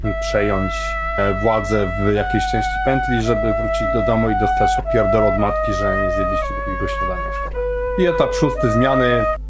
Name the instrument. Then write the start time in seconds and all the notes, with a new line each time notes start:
flute
0.03 E5
2.14 F#5
3.22 E5
4.26 F#5
4.85 E5
5.38 D#5
6.41 C#5
7.53 B4
8.55 D#5